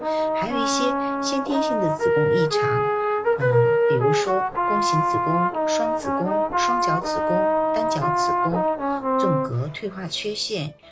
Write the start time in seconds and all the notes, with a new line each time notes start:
0.00 D#4
0.49 C#4
1.53 D#4
1.99 A#4
2.50 G#4
3.24 A#4
3.40 B4
3.53 A#4
4.00 G#4
4.26 F#4
4.55 F4
5.52 D#4
6.02 C#4
6.25 D#4
6.52 F4
7.03 D#4
8.01 F4
8.54 D#4
8.78 C#4
9.01 C4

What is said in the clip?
还有一些先天性的子宫异常，嗯，比如说弓形子宫、双子宫、双角子宫、单角子宫。纵隔退化缺陷，